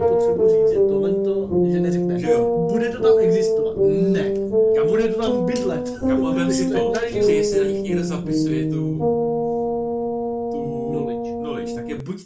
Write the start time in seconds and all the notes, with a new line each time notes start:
0.00 A#3
0.37 A3
0.74 G3
1.50 F3
2.23 A#3
3.00 A3
3.76 G3
4.50 A3
5.25 B3
6.01 C4
6.73 A#3
7.14 G#3
7.51 G3
7.88 F3
8.24 D#3
8.99 A#3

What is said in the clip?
potřebu říct, že tohle to, že neřekne. Že jo? Bude to tam existovat. Ne. Kam, Bude to tam bydlet. kam vem si To je to, naživu. že jestli na nich někdo zapisuje tu tu Knowledge. knowledge tak je buď